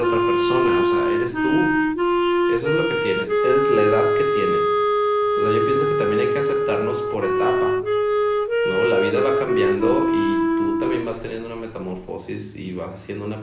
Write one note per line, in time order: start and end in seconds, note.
0.00 1.30 F4
1.32 1.95 D#4
1.95 2.60 F4
2.61 3.26 A#4
3.27 7.18 G#4
7.18 7.82 F#4
7.82 8.47 G#4
8.47 9.12 A#4
9.12 9.45 G#4
9.45 9.77 F#4
9.77 11.07 E4